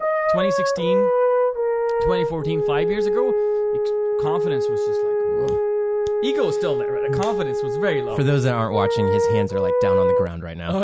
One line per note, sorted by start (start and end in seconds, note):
0.00 0.37 D#5
0.37 0.77 C#5
0.77 1.55 B4
1.55 2.34 A#4
2.39 8.69 G#4
8.69 9.48 A#4
9.49 10.27 B4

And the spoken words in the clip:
2016, 2014, five years ago, confidence was just like, ugh. Ego was still there, right? The confidence was very low. For those that aren't watching, his hands are like down on the ground right now.